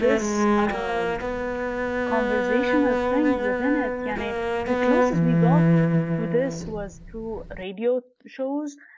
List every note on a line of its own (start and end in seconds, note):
0.00 0.21 A3
0.21 0.70 G#3
0.70 1.19 A#3
1.20 4.16 B3
4.17 4.66 A#3
4.66 5.12 B3
5.12 6.60 E3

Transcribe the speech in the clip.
this um, conversational thing within it. Yani the closest we got to this was through radio shows,